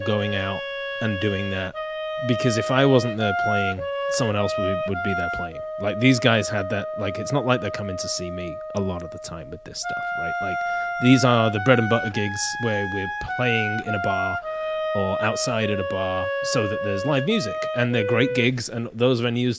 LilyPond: \new Staff \with { instrumentName = "clarinet" } { \time 4/4 \tempo 4 = 104 cis''2. dis''4~ | dis''4. f''4 cis''4 dis''8~ | dis''8 f''4 dis''2~ dis''8~ | dis''1~ |
dis''4 f''2. | fis''4 gis''2 fis''4 | f''4 dis''2 cis''4~ | cis''2 dis''4 b'4 | }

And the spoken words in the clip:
going out and doing that because if i wasn't there playing someone else would be, would be there playing. Like these guys had that. Like it's not like they're coming to see me a lot of the time with this stuff, right? Like these are the bread and butter gigs where we're playing in a bar or outside at a bar so that there's live music and they're great gigs and those venues